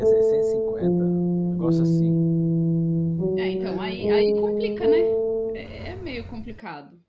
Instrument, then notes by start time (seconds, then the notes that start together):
tuba
0.00 A3
0.80 F3
1.60 E3
3.19 F#3
4.01 G#3
4.80 A3